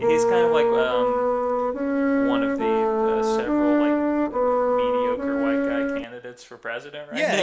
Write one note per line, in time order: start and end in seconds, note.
0.00 0.86 A#3
0.88 1.73 B3
1.73 2.58 C#4
2.58 3.44 A3
3.44 4.30 D4
4.32 5.16 B3
5.16 6.02 C#4